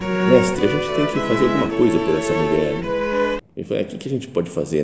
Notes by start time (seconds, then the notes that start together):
0.00 F#3 F#4 A#4 C#5
0.55 B3 B4 D5
0.85 A3
1.11 G#3 E4 E5
1.68 A3 A4 C#5
2.82 G#3 B4
3.10 D4